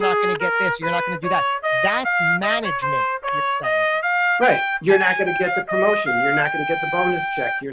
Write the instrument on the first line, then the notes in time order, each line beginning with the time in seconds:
trumpet
0.00 G#4
0.39 A#4
0.81 B4
1.23 C#5
1.62 D#5
2.04 F5
2.42 D#5
2.63 C#5
2.81 C5
3.22 C#5
3.62 D#5
4.02 F5
4.41 G5
4.88 G#5
5.25 G5
5.45 F5
5.67 D#5
6.05 F5
6.44 G5